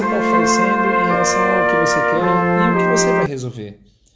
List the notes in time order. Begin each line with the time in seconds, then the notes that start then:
0.00 A3 F4 C5
1.09 A#3 D5
1.65 A#4
2.18 F3 A4 C5
2.72 D#4 G4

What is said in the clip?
está oferecendo, em relação ao que você quer e o que você vai resolver.